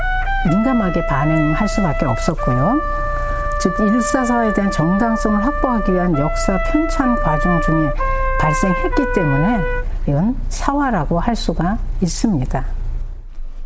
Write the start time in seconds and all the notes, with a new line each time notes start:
0.00 F#5
0.25 G5
0.47 E5
2.37 D5
6.12 E5
7.02 D5
7.98 C5
8.91 B4